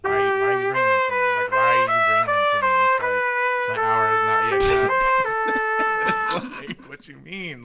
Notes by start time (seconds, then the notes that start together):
0.03 G4
0.74 C5
1.10 B4
1.51 C5
1.87 E5
2.26 D5
2.61 C5
3.01 B4
3.76 A4
4.51 G4
4.89 C5
5.24 A4